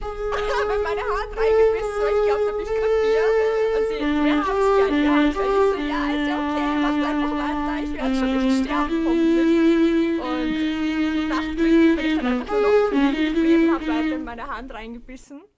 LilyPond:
\new Staff \with { instrumentName = "viola" } { \time 4/4 \tempo 4 = 135 gis'2. a'4 | gis'2 a'2~ | a'4 d'4 g'4 d'4 | g'4 d'2.~ |
d'2 c'4. d'8 | e'2. dis'4~ | dis'2 e'4 dis'8 b8 | gis'4 cis'8 dis'8 e'4 dis'4 | }